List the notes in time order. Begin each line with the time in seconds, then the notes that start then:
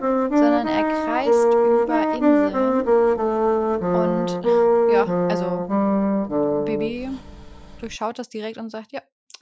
0.00 C4
0.29 D4
0.63 D#4
1.24 A#3
1.87 D#4
2.20 D4
2.52 C4
2.85 A#3
3.16 A3
3.80 F3
4.42 A#3
5.05 F3
5.68 G3
6.28 D3